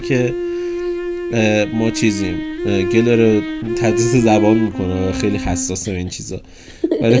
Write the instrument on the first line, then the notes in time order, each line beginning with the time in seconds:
viola
0.00 F4
1.57 D#4
2.57 F4
3.09 D#4
3.66 F4
4.17 E4
4.70 C4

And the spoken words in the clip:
که ما چیزیم. گلر تدریس زبان می‌کنه. خیلی حساسه این چیزا. ولی